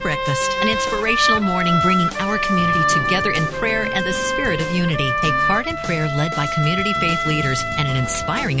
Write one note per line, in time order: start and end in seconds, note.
0.00 1.05 C5
1.05 1.40 D5
1.41 2.11 E5
2.14 3.52 D5
3.52 4.92 C5
4.92 5.63 D5
5.63 8.45 E5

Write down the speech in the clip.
Breakfast, an inspirational morning bringing our community together in prayer and the spirit of unity. Take part in prayer led by community faith leaders and an inspiring